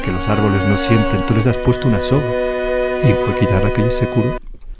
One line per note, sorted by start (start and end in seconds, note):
0.00 1.48 A#3
0.00 1.47 C#4
0.00 1.46 C#5
0.00 1.47 F#5
1.47 4.38 B3
1.47 4.38 F#4
1.47 4.38 B4
1.47 4.38 D#5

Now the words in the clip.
Que los árboles no sienten, tú les has puesto una soga y fue quitar aquello y se curó.